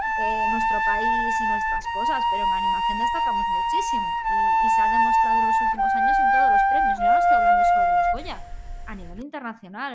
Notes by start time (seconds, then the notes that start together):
0.00 A5
1.83 A#5
4.23 A5
5.76 G5
6.97 F5